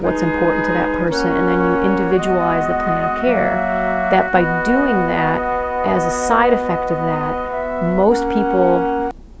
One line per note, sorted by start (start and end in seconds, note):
0.00 1.07 G#3
0.00 1.07 D#4
0.00 1.11 G#4
0.00 1.09 B4
1.07 2.15 A#3
1.07 2.14 C#4
1.07 9.11 F#4
1.07 2.16 C#5
2.16 3.23 G#3
2.16 3.23 B3
2.16 3.21 D#5
3.21 4.32 F#3
3.21 4.31 A#3
3.21 4.28 E5
4.32 8.07 B3
4.32 8.06 B3
4.32 7.50 D#5
7.50 8.04 E5
8.05 9.11 A#3
8.05 9.11 C#4
8.05 9.11 F#5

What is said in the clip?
what's important to that person, and then you individualize the plan of care. That by doing that, as a side effect of that, most people,